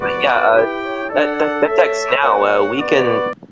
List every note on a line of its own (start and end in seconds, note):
0.00 0.54 B3
0.00 0.54 F#4
0.00 0.82 B4
0.00 0.53 D5
0.54 1.11 E4
0.54 1.08 G4
0.54 1.12 G5
0.82 1.10 C#5
1.08 1.66 D4
1.08 2.20 A4
1.08 1.66 D5
1.08 1.65 F#5
1.65 2.21 A3
1.65 2.78 C#5
1.65 2.21 E5
2.22 2.77 A#3
2.22 3.33 F#4
2.22 2.79 F#5
2.77 3.33 B3
2.77 3.33 B4
2.77 3.33 D5